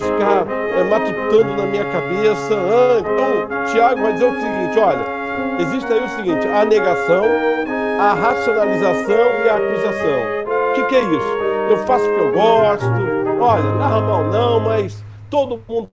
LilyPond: <<
  \new Staff \with { instrumentName = "trumpet" } { \time 4/4 \tempo 4 = 129 gis'4 dis''2 f''4~ | f''2~ f''8 dis''4 f''8~ | f''8 gis''2 f''4.~ | f''8 fis''4 dis''4 f''4 g''8~ |
g''8 gis''4 f''4 dis''4 f''8~ | f''8 dis''2 f''4 cis''8~ | cis''4. c''4 cis''8 c''8 ais'8~ | ais'8 gis'2.~ gis'8 | }
  \new Staff \with { instrumentName = "horn" } { \time 4/4 dis'4 gis'2.~ | gis'1~ | gis'1~ | gis'8 ais'4 gis'2 ais'8~ |
ais'8 gis'2. cis''8~ | cis''2~ cis''8 c''4 ais'8~ | ais'4. gis'2 g'16 f'16 | g'4 dis'2. | }
  \new Staff \with { instrumentName = "trombone" } { \time 4/4 c'8 ais8 c'8 cis'8 dis'8 c'8 cis'4~ | cis'2~ cis'8 c'4 cis'8~ | cis'8 dis'8 cis'8 dis'4 cis'4.~ | cis'4. dis'4 cis'4 ais8~ |
ais8 dis'4 cis'4 dis'4 ais'8~ | ais'4. gis'4 f'4.~ | f'8 dis'2 cis'16 dis'16 f'8 cis'8 | ais8 dis'16 cis'16 c'2. | }
  \new Staff \with { instrumentName = "tuba" } { \time 4/4 gis8 g8 gis8 ais8 c'8 gis8 cis4~ | cis2~ cis8 gis4 cis'8~ | cis'8 c'2 cis'4 c'8~ | c'8 ais4 c'4 cis'4 dis'8~ |
dis'8 c'4 cis'4 c'4 ais8 | gis8 g4 gis4 a4 ais8 | gis8 g4 gis4 f8 cis8 ais,8 | dis4 gis,2. | }
>>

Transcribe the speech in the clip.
ficar é, matutando na minha cabeça. Ah, então, Tiago vai dizer o seguinte: olha, existe aí o seguinte, a negação, a racionalização e a acusação. O que, que é isso? Eu faço porque eu gosto, olha, não é mal não, mas todo mundo